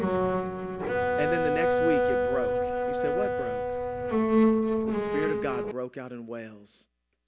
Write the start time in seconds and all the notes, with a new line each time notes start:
0.00 F#3
0.87 B3
4.11 A3
4.92 G#3